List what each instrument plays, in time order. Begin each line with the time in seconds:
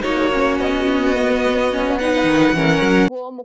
0.00 cello A#3, viola D#4, violin F#4 C#5
0.32 viola C#4
0.58 cello B3, violin D#5
1.15 viola B3
1.71 viola C#4
1.98 viola D#4, violin B4 F#5
2.24 cello D#3
2.52 cello E3, viola C#4, violin A#4
2.81 cello F#3